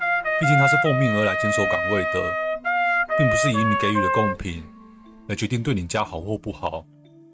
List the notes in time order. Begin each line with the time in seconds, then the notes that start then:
0.00 F5
0.24 D#5
0.42 F5
0.84 D#5
2.64 F5
3.09 D#5
3.53 C#5
3.94 C5